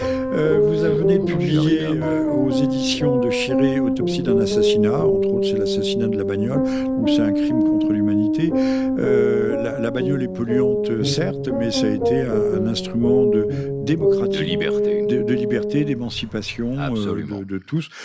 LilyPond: \new Staff \with { instrumentName = "tuba" } { \time 4/4 \tempo 4 = 120 c'4 gis4 g8 f8 dis4 | dis'8 d'8 c'4 b4 c'4 | f8 g8 gis4 g2~ | g4 c'4 d'4 dis'4~ |
dis'4 c'4 gis4 cis'4 | fis4 gis4 cis4 cis'8 c'8 | ais8 gis8 fis4 gis4 cis4 | g4 gis2. | }